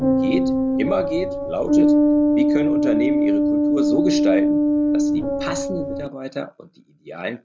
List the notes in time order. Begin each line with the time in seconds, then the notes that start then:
0.00 C4
0.83 C#4
1.66 D4
5.21 C#4